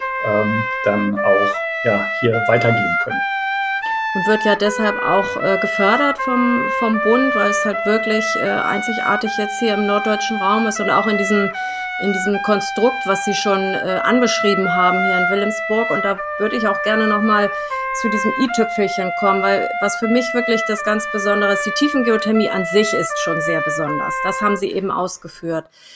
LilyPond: \new Staff \with { instrumentName = "trumpet" } { \time 4/4 \tempo 4 = 78 c''4. d''8 e''4 f''4 | g''4 a''4 b'4 e''4 | c''4 d''4 e''4 fis''4 | g''2 e''4 fis''4 |
g''2 e''4 f''4 | e''4 d''2 c''4 | f''2 e''4 d''4~ | d''4 e''4 d''4 c''4 | }